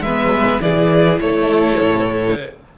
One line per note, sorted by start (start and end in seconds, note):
0.00 0.58 G#3
0.00 0.62 B4
0.00 0.60 E5
0.06 0.61 B3
0.61 1.19 E3
0.61 2.36 E4
0.61 1.21 G#4
0.61 1.19 D5
1.20 1.78 A3
1.20 2.36 A4
1.20 2.36 C#5
1.81 2.36 A2